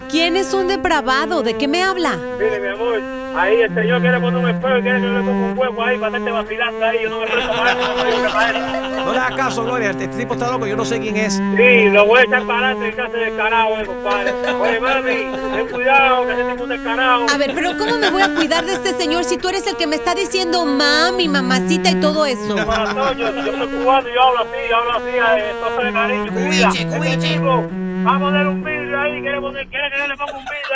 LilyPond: \new Staff \with { instrumentName = "cello" } { \time 4/4 \tempo 4 = 65 c'4 a4 b4 c'4 | f4 g4 gis4 a4 | b4 c'4 c2 | g4 gis4 a4 b4 |
c'4 b4 cis'4 d'4 | b4 ais4 b4 fis4 | gis4 cis'4 ais4 b8 ais8 | gis8 fis8 e4 fis4 b,4 | }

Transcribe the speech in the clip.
¿Quién es un depravado? ¿De qué me habla? Mire, mi amor, ahí el señor quiere poner un espejo y quiere que yo le ponga un hueco ahí para estarte vacilando ahí. Yo no me presto para eso, hombre para eso. No le hagas caso, Gloria. Este tipo está loco. Yo no sé quién es. Sí, lo voy a echar para adelante, que hace descarado, eh, compadre. Oye, mami, ten cuidado, que ese tipo es un descarado. A ver, pero ¿cómo me voy a cuidar de este señor si tú eres el que me está diciendo mami, mamacita y todo eso? De corazón, yo, yo soy cubano y yo hablo así, yo hablo así, eh, todo de cariño. Cubiche, Este cubiche. tipo Va a poner un vidrio ahí, quiere, poner, quiere que yo le ponga un vidrio